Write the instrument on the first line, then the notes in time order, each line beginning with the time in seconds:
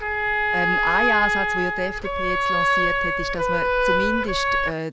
oboe
0.00 G#4
2.03 C#5
3.37 B4
4.27 C#5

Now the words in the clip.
Ähm, ein Ansatz, den ja die FDP jetzt lanciert hat, ist, dass man zumindest äh,